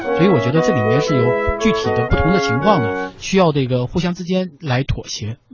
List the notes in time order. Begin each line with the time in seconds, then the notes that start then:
0.00 A#3 C#4 C#5 F#5
0.27 E5
0.53 B3 F#4 B4 D#5
0.83 A3
1.06 G#3 E4 E5
1.58 A3 A4 C#5
1.83 B3 F#4 D#5
2.09 C#4 G#4 F5
2.60 F#3 A#4 F#5